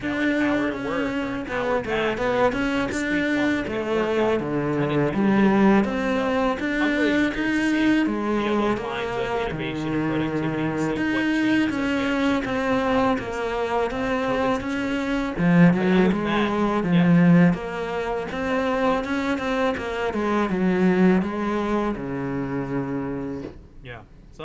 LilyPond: \new Staff \with { instrumentName = "cello" } { \time 4/4 \tempo 4 = 82 d'4 cis'4 b8 a8 b8 cis'8 | d'4 a4 d4 g4 | c'4 d'4 dis'4 gis4 | ais4 dis2 dis'4 |
cis'4 c'4 ais4 c'4 | cis'4 f8 fis8 gis4 f4 | ais4 c'4 cis'8 c'8 ais8 gis8 | fis4 gis4 cis2 | }